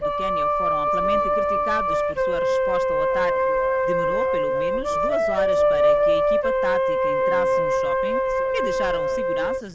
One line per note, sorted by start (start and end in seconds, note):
0.00 2.14 D5
2.15 4.83 C5
4.83 5.09 D5
5.09 5.35 E5
5.35 6.42 D5
6.42 9.61 C5